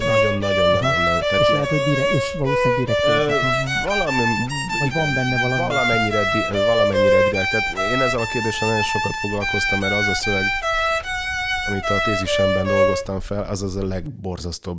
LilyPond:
\new Staff \with { instrumentName = "violin" } { \time 4/4 \tempo 4 = 147 cis''4 d''4 e''4 d''4 | cis''2 b'4 d''4 | e''4 fis''8 g''8 a''4 ais''8 a''8 | g''2 f''4 e''4 |
d''4 c''4 g''4 e''4 | a''2. g''4 | fis''4 g''4 e''4 fis''4~ | fis''4 e''4 d''4 cis''4 | }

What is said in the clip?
Ó, nagyon-nagyon-nagyon. Nagyon, és ilyen, lehet, hogy direkt, és valószínűleg direkt ö, valami, Vagy igen, van benne valami? Valamennyire, valamennyire direkt. Tehát én ezzel a kérdéssel nagyon sokat foglalkoztam, mert az a szöveg, amit a tézisemben dolgoztam fel, az az a legborzasztóbb